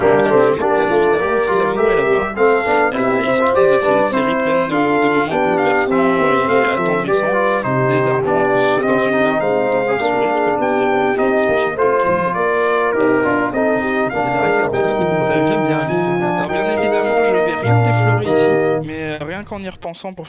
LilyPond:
<<
  \new Staff \with { instrumentName = "trumpet" } { \time 4/4 \tempo 4 = 102 g'4 d''2 e''4 | f''4 e''4 d''4 c''4 | f''4 g''8 f''8 e''4 f''8 e''8 | d''4 c''4 d''4 dis''4 |
f''2 g''4 dis''4 | c''4 d''4 ais'4 dis''4 | f''4 g''2 gis''4 | g''8 f''16 fis''16 f''8 dis''8 f''4 dis''4 | }
  \new Staff \with { instrumentName = "horn" } { \time 4/4 d'4 g'8 f'8 ais'2 | a'4 g'8 c''4 b'8 c''4 | a'4 g'2 c''8 a'8 | b'4 g'2. |
c''4 ais'8 gis'8 g'2 | c''4 ais'2 a'8 g'8 | ais'2. f'4 | ais'2~ ais'8 gis'8 g'4 | }
  \new Staff \with { instrumentName = "trombone" } { \time 4/4 ais8 c'8 d'4 g'8 f'8 g'4 | c'8 d'8 e'8. f'16 g'8 d'8 e'4 | f'4 d'4 c'2 | g'8 f'8 dis'4 d'4 c'8 dis'8~ |
dis'8. gis'16 d'2 dis'4 | f'2 g'8 f'8 dis'4 | d'4 dis'2~ dis'8 d'8 | dis'2 d'4 ais4 | }
  \new Staff \with { instrumentName = "tuba" } { \time 4/4 g8 a8 ais8 a8 ais8 g8 a8 g8 | a8 b8 c'4 g'8 g8 c'4 | d'4 b4 c'8 b8 a8 f8 | g4 c4 b4 c'4 |
gis4 ais4 b4 c'8 ais8 | a8 f8 ais4 dis'8 d'8 c'4 | ais8 gis8 g8 f8 dis4 f4 | fis8 gis8 ais4 ais,4 dis4 | }
>>